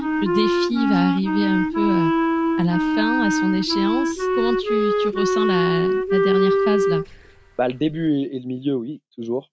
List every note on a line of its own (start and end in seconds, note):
0.00 0.24 D#4
0.24 0.70 F4
0.70 1.19 C#4
1.22 1.71 D#4
1.71 2.67 E4
2.67 3.65 D#4
3.66 4.15 E4
4.15 4.62 F#4
4.62 5.11 G#4
5.12 6.06 F#4
6.06 7.04 G4